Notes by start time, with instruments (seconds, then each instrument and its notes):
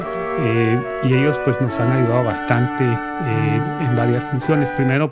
0.00 double bass A#3, viola G4, trumpet C#5, flute E5
0.53 viola F#4, flute F#5
0.83 flute E5
1.10 double bass B3, trumpet B4, flute D5
1.66 double bass C#4, viola E4, trumpet A4, flute E5
2.21 double bass D4, viola D4, flute F#5
3.29 double bass D3
3.87 double bass D4
4.39 double bass B3, trumpet B4, flute G5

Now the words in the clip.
Eh, y ellos pues nos han ayudado bastante eh, en varias funciones. Primero